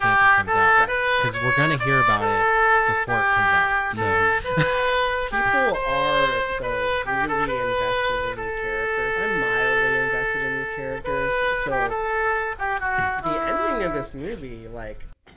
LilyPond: \new Staff \with { instrumentName = "oboe" } { \time 4/4 \tempo 4 = 136 g'4 a'4 b'4 cis''4 | d''4 a'2 g'4~ | g'4 a'4 b'2 | g'4 c''2 b'4 |
g'8 a'8 b'2 a'4~ | a'1~ | a'4 b'4. g'8 a'4~ | a'8 g'8 fis'4 e'2 | }